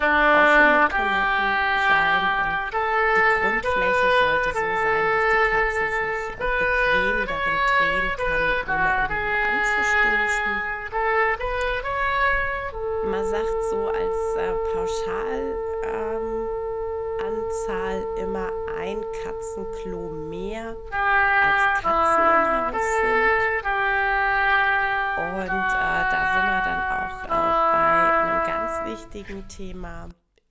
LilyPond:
\new Staff \with { instrumentName = "oboe" } { \time 4/4 \tempo 4 = 66 d'4 g'2 a'4 | b'4 a'2 b'4 | cis''4 b'8 fis'8 gis'2 | a'8 b'8 cis''4 a'2~ |
a'1~ | a'2. g'4 | e'4 a'4 g'2 | fis'2 e'2 | }